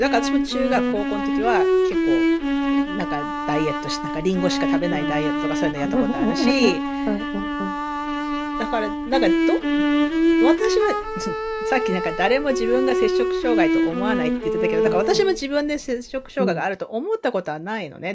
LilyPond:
\new Staff \with { instrumentName = "viola" } { \time 4/4 \tempo 4 = 125 cis'4 b4 cis'4 fis'4 | e'4 cis'4 d'2~ | d'4 cis'4 d'2 | cis'2. d'4~ |
d'2. e'4 | d'4 e'4 fis'8 gis'8 a'4~ | a'2 fis'2 | e'4 b4 a2 | }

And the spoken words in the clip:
だから私も中学、高校の時は結構、なんかダイエットし、なんかリンゴしか食べないダイエットとかそういうのやったことあるし、うん。うん。うん。だから、なんか、ど、私は、さっきなんか誰も自分が摂食障害と思わないって言ってたけど、だから私も自分で摂食障害があると思ったことはないのね。